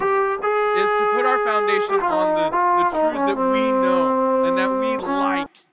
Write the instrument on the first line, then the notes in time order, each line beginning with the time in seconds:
trombone
0.00 G4
0.42 G#4
1.89 G4
2.00 F4
2.10 D#4
2.52 F4
2.93 D#4
3.14 C#4
3.34 C4
5.05 C#4